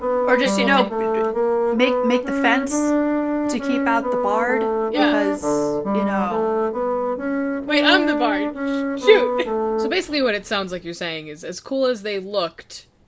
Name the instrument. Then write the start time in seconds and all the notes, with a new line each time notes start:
bassoon
0.00 B3
0.44 G3
0.89 A3
1.33 A#3
1.76 B3
2.23 C#4
2.69 D4
3.57 C#4
4.01 B3
4.46 A3
4.93 D4
5.41 D3
5.83 G3
6.28 A3
6.72 B3
7.16 C#4
7.66 D4
8.53 C#4
9.00 B3
9.44 A3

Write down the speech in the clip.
or just you cool. know, make make the fence to keep out the bard Yeah. because you know Wait, I'm the bard. Shoot. So basically, what it sounds like you're saying is, as cool as they looked,